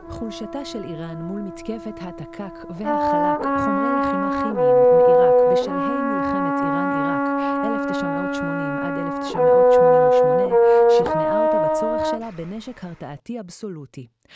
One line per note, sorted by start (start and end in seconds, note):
0.00 2.83 E4
2.83 3.40 D4
3.42 4.53 C#4
4.53 5.66 B3
5.66 9.33 C#4
9.36 10.49 B3
10.49 11.05 A#3
11.07 12.20 D#4